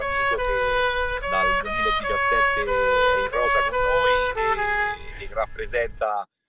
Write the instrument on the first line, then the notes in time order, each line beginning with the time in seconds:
oboe
0.00 C#5
0.37 B4
1.21 C#5
1.64 D#5
2.03 C#5
2.66 B4
3.32 C#5
3.72 B4
4.35 A4
4.56 G#4